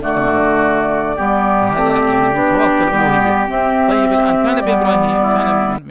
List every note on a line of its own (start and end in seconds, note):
0.00 1.16 D3
0.00 1.15 A3
0.00 1.15 F#4
0.00 3.47 D5
1.15 1.76 G3
1.15 1.74 B3
1.15 5.19 G4
1.75 2.33 A3
1.75 2.32 C4
2.33 2.90 B3
2.33 2.91 D4
2.90 3.48 G3
2.90 3.47 B3
3.47 4.62 C4
3.47 4.64 C4
3.47 4.60 E5
4.60 5.78 G3
4.60 5.78 B3
4.60 5.76 D5
5.22 5.78 E4